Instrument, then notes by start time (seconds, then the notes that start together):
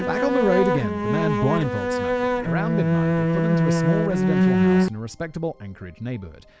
cello
0.00 B3
0.80 G#3
1.62 B3
2.45 E3
4.11 F#3